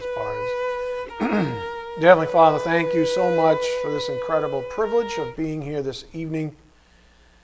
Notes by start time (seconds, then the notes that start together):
0.00 B4
1.09 A#4
2.14 B4
4.81 A#4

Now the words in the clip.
That's Barnes. Heavenly Father, thank you so much for this incredible privilege of being here this evening.